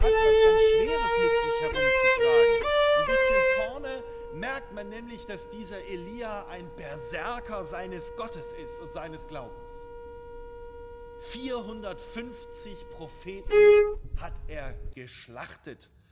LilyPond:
\new Staff \with { instrumentName = "violin" } { \time 4/4 \tempo 4 = 138 a'2 ais'2 | c''4 ais'4 d''4 c''4~ | c''8 ais'2.~ ais'8~ | ais'1~ |
ais'1~ | ais'1~ | ais'1~ | ais'2. gis'4 | }